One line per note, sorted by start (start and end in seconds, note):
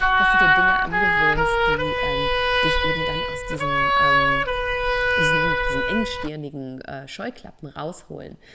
0.00 0.87 F#4
0.91 1.36 G#4
1.36 1.77 A#4
1.77 3.57 B4
3.59 4.46 C#5
4.46 6.25 B4